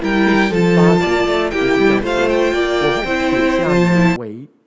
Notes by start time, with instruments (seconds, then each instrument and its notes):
0.00 cello G3, viola E4, violin A#4 G5
0.50 cello F3, viola F4, violin A4 A5
1.00 cello A#3, violin D5
1.27 cello A3
1.50 cello A#3, viola E4, violin G4 G5
1.78 cello G3
2.02 cello A3, viola F4, violin C5 F5
2.28 violin G5
2.52 cello A#3, violin D5
3.04 cello C4, viola E4, violin C5
3.64 cello F3, viola F4, violin A5
3.93 viola E4